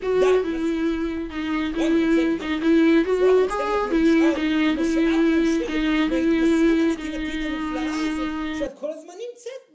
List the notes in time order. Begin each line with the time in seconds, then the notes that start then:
0.02 F#4
0.43 E4
1.29 D#4
1.74 E4
2.41 D#4
2.61 E4
3.04 F#4
3.49 G#4
3.90 E4
4.36 D#4
4.76 E4
5.68 D#4
6.09 E4
6.97 D#4